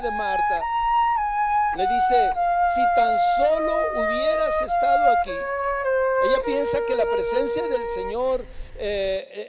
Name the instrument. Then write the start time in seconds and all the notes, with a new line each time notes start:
flute
0.00 G#5
0.59 A#5
1.17 G#5
1.76 F#5
2.34 F5
3.49 D#5
4.67 F5
5.26 C#5
5.84 C5
6.42 A#4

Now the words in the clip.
de Marta. Le dice, si tan solo hubieras estado aquí, ella piensa que la presencia del Señor eh,